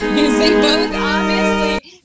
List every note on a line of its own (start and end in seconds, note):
0.00 0.89 G#3
0.00 0.89 B3
0.00 0.92 D#4
0.00 0.91 G#4
0.89 1.79 G3
0.89 1.79 D#4
0.89 1.79 A#4
0.89 1.79 D#5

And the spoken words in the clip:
is they both obviously